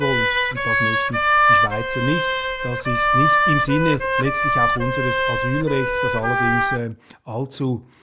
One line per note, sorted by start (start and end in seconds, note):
0.00 0.55 B4
0.55 1.11 C#5
1.12 1.69 D5
1.70 2.83 C5
2.84 3.68 D5
3.68 3.96 B4
3.99 4.23 C5
4.23 4.79 D5
4.79 5.63 C5
5.66 6.22 B4
6.22 6.78 G4